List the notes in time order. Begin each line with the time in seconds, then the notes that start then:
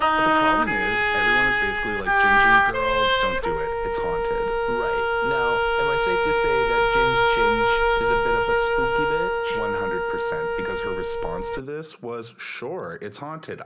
0.00 D#4
0.66 G#4
2.05 G4
2.73 C5
3.42 A#4